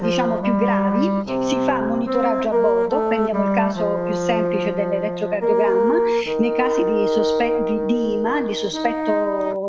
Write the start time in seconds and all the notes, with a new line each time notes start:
0.00 F3
0.41 G3
1.25 C3
2.05 C4
2.50 A#3
2.88 A3
3.32 G3
3.74 F3
5.40 A#3
6.25 D#3
8.72 D#4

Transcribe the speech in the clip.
diciamo più gravi si fa monitoraggio a bordo, prendiamo il caso più semplice dell'elettrocardiogramma, nei casi di, sospe- di, di IMA, di sospetto